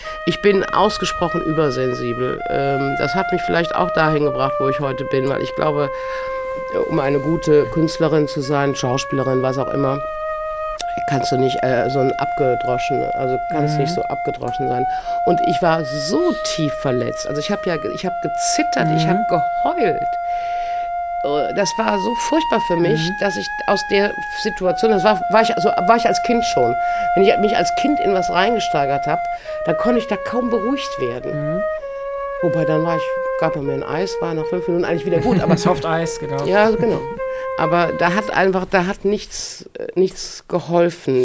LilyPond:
\new Staff \with { instrumentName = "flute" } { \time 4/4 \tempo 4 = 50 dis''2 f''4 dis''8 d''8 | c''2. cis''4 | dis''4 f''2. | fis''8 f''8 dis''2 f''4~ |
f''2 ais''4 gis''4~ | gis''8 fis''8 f''2.~ | f''8 dis''8 cis''4 dis''8 cis''8 c''4 | ais'4 gis'4 ais'4 c''4 | }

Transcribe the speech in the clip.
Ich bin ausgesprochen übersensibel. Ähm, das hat mich vielleicht auch dahin gebracht, wo ich heute bin, weil ich glaube, um eine gute Künstlerin zu sein, Schauspielerin, was auch immer, kannst du nicht äh, so ein abgedroschen, also kannst mhm. nicht so abgedroschen sein. Und ich war so tief verletzt. Also ich habe ja, ich habe gezittert, mhm. ich habe geheult. Äh, das war so furchtbar für mich, mhm. dass ich aus der Situation, das war, war, ich, also war ich als Kind schon. Wenn ich mich als Kind in was reingesteigert habe, dann konnte ich da kaum beruhigt werden. Wobei dann war ich, gab man mir ein Eis, war nach fünf Minuten eigentlich wieder gut. Aber Soft Eis, genau. Ja, genau. Aber da hat einfach, da hat nichts, äh, nichts geholfen.